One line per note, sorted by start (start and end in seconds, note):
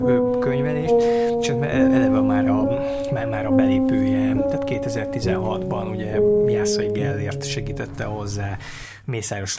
0.00 0.85 B3
0.85 1.72 A#3
1.72 2.59 C4
2.60 3.47 C#4
3.47 4.34 C4
4.35 5.22 C#4
5.23 6.09 F#3
6.11 6.98 G#3
6.98 7.85 C#3